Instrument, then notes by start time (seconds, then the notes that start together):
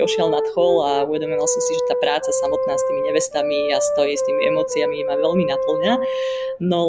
horn
0.00 A4
0.54 G4
0.83 A4
1.11 B4
2.19 C5
3.31 D5
4.13 C5
4.68 B4
4.94 C5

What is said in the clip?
ošial nadchol a uvedomila som si, že tá práca samotná s tými nevestami a stojí s tými emóciami ma veľmi naplňa. No